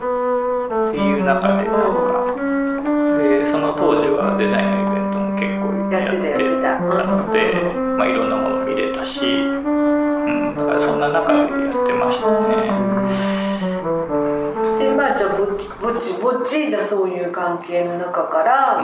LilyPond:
\new Staff \with { instrumentName = "bassoon" } { \time 4/4 \tempo 4 = 128 b4. a8 g8 fis8 g8 a8 | b4 cis'4 d'2 | d4 g2.~ | g4. c'4 f8 g8 a8 |
f8 c'2. cis'8~ | cis'8 d'2 d4. | d'8 cis'8 b4 a4 g4~ | g4 fis8 e8 d4 a4 | }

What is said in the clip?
っていう中でなんか、でその当時はデザインのイベントも結構やってたやってたた。ので、まあ、いろんなもの見れたし、うん、だからそんな中でやってましたね。でまあじゃあぼぼっちぼっちじゃあそういう関係の中から、うん。